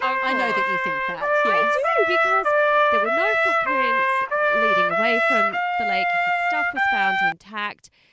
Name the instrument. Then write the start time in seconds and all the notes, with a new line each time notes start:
trumpet
0.00 C5
1.21 D5
1.83 E5
2.44 D5
3.05 E5
3.66 C5
4.30 D5
4.90 E5
5.52 F5
6.75 G5